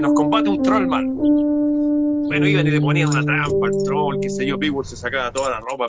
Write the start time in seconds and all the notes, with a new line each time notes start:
0.00 D4
0.58 C4
1.19 D4
2.30 D3
3.47 G3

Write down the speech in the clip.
nos combate un troll malo. Bueno, iban y le ponían una trampa al troll, qué sé yo, Beowulf se sacaba toda la ropa